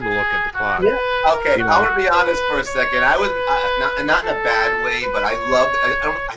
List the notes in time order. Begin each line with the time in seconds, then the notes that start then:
0.00 G#4
0.53 F#4
0.81 B4
1.32 A#4
1.57 F#4
2.12 B4
2.65 C#5
3.17 B4
4.22 A4
5.01 B4
5.28 C#5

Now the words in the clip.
to look at the clock. Yeah. Okay, You I know. want to be honest for a second. I was uh, not not in a bad way, but I love. I, I don't. I